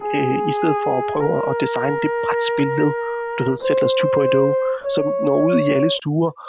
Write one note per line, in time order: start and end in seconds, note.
0.00 1.19 G#4
1.19 3.59 A#4
3.60 4.80 C5
4.81 5.99 C#5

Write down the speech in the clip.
øh, i stedet for at prøve at designe det brætspillet, du ved, Settlers 2.0, som når ud i alle stuer